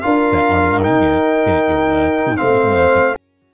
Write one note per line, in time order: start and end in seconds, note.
0.00 0.80 D4
0.00 0.81 F4
0.00 2.36 A#4
0.00 0.79 F5
0.80 2.38 D#4
0.80 2.36 D#4
0.80 2.36 G5
2.36 3.16 A3
2.36 3.14 C4
2.36 3.15 C5
2.36 3.15 F5